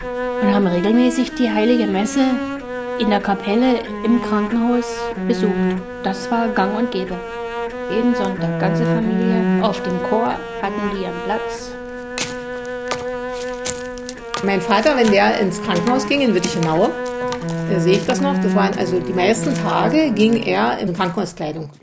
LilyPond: \new Staff \with { instrumentName = "cello" } { \time 4/4 \tempo 4 = 93 b4 e'4 dis'4 cis'4 | b4 ais4 gis4 ais4 | fis4 b2 ais4 | b4 e4 fis4 b4 |
ais8 gis8 ais4 b2~ | b2 ais4 b8 ais8 | gis4 ais4 b4 e4 | fis4 b,4 e4 cis4 | }